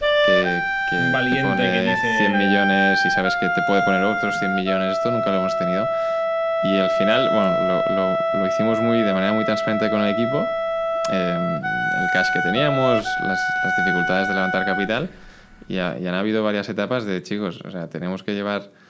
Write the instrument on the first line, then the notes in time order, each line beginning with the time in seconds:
clarinet
0.01 D5
0.43 G5
1.85 A5
2.32 G5
3.23 F5
4.65 E5
11.62 F#5
12.55 E5
13.03 F#5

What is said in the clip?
que, que Un valiente te pone que dice- 100 millones y sabes que te puede poner otros 100 millones. Esto nunca lo hemos tenido. Y al final, bueno, lo, lo- lo hicimos muy, de manera muy transparente con el equipo. eh, el cash que teníamos, las, las dificultades de levantar capital. Y, ha- y han habido varias etapas de chicos, o sea, tenemos que llevar